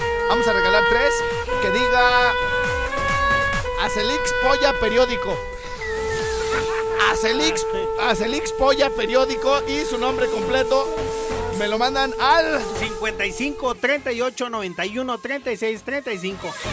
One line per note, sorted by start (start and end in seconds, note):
0.00 1.45 A#4
1.47 2.90 B4
2.90 3.62 C#5
3.63 5.78 B4
5.78 13.73 A4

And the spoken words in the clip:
Vamos a regalar tres que diga Acelix Polla Periódico. Acelix, Acelix Polla Periódico y su nombre completo. Me lo mandan al 55 38 91 36 35.